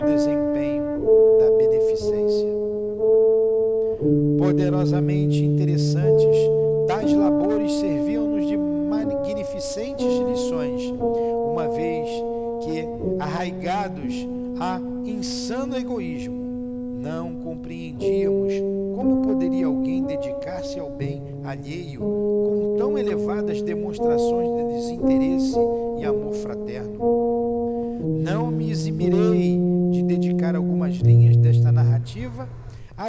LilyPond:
\new Staff \with { instrumentName = "tuba" } { \time 4/4 \tempo 4 = 60 d'4 a4 gis4 a4 | d2 a4 d'4~ | d'4 cis'4 b4 ais4~ | ais4 fis4 b2~ |
b2 g4 c'4 | cis'4 cis4 gis2 | ais4 c'8 ais8 gis4 ais4 | dis4 f2 ais,4 | }